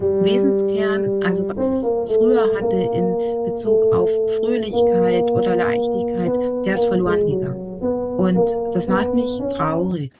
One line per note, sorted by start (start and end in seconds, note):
0.00 1.56 G3
1.57 1.83 C4
1.83 2.08 A#3
2.08 2.60 A3
2.61 3.64 A#3
3.64 4.68 A3
4.72 6.25 A#3
6.25 6.75 B3
6.75 7.01 A#3
7.06 7.29 G#3
7.29 7.81 F#3
7.81 8.33 B3
8.34 8.86 A#3
8.87 9.39 B3
9.39 9.91 C#4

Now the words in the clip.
Wesenskern, also was es früher hatte in Bezug auf Fröhlichkeit oder Leichtigkeit, der ist verloren gegangen. Und das macht mich traurig.